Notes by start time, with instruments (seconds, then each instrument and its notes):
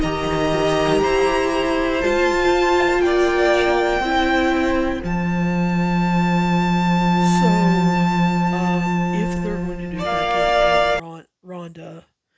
0.00 cello D#3, viola G4, violin D#5 A#5
1.02 cello E4, violin C5
2.01 viola F4, cello F4, violin A5
3.00 cello A#3, violin D5 G5
3.99 cello C4, viola E4, violin C5
5.00 cello F3, viola F4, violin A5
9.98 cello A#3, violin D5 F5